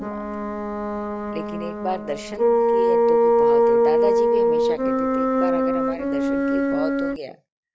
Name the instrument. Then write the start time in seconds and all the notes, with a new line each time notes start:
bassoon
0.00 G#3
2.37 A#3
4.76 C4
5.97 C#4